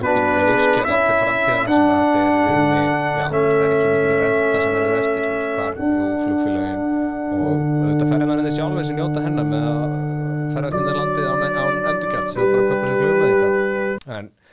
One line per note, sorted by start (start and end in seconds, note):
0.00 0.82 B3
0.00 0.86 D4
0.00 0.41 F#4
0.00 0.84 B4
0.44 0.84 G#4
0.84 1.66 C#4
0.84 1.68 E4
0.84 12.34 A4
0.84 1.66 E5
1.66 2.48 D4
1.66 3.30 D4
1.66 3.31 F#5
2.49 3.29 D3
3.29 5.76 A3
3.29 5.76 C#4
3.29 5.75 E5
5.75 13.98 D4
5.75 7.40 D4
5.75 10.68 F#5
7.40 10.68 D3
10.71 12.35 F#3
10.71 12.35 D5
12.35 13.98 G3
12.35 13.98 G4
12.35 13.98 B4